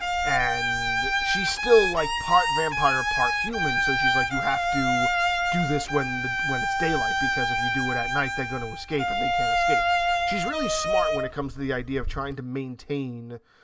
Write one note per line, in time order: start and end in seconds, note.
0.00 0.39 F5
0.39 1.56 G5
1.56 1.95 G#5
1.96 2.71 A#5
2.71 3.49 G#5
3.53 4.30 G5
4.30 5.86 F5
5.87 8.98 G5
8.98 10.52 F5
10.52 11.30 D#5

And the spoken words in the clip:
and she's still like part vampire, part human. So she's like, you have to do this when the when it's daylight because if you do it at night they're going to escape and they can't escape. She's really smart when it comes to the idea of trying to maintain